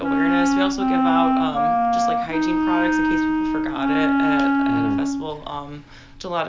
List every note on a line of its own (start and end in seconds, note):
0.00 0.75 C#4
0.75 1.51 C4
1.51 2.26 A#3
2.29 3.75 D#4
3.75 5.27 C#4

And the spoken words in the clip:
awareness. We also give out um, just like hygiene products in case people forgot it at, at a Mhm. festival, um, which a lot